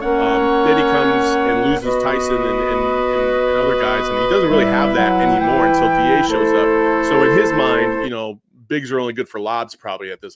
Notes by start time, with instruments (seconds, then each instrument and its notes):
0.00 bassoon A#3, clarinet C#4, oboe C#5, flute F#5
1.81 bassoon B3, clarinet F#4, oboe B4, flute D#5
4.48 bassoon G3, clarinet E4, flute E5
4.95 bassoon F#3, flute F#5
5.39 bassoon E3, flute G5
6.27 bassoon A3, oboe A4, flute C5